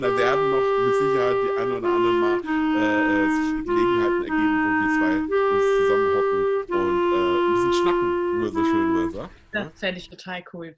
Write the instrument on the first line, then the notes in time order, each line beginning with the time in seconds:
clarinet
0.00 G4
1.80 F4
2.43 D#4
3.64 F4
4.25 D#4
5.28 G4
6.68 F4
8.51 E4